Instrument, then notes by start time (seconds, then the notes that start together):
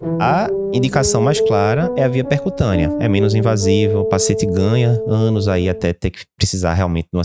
tuba
0.02 E3
0.24 F#3
0.45 G3
0.93 G#3
1.34 A3
1.80 B3
2.23 C#4
2.72 D4
3.15 G3
3.60 A3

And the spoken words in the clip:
A indicação mais clara é a via percutânea. É menos invasiva, o paciente ganha anos aí até ter que precisar realmente de uma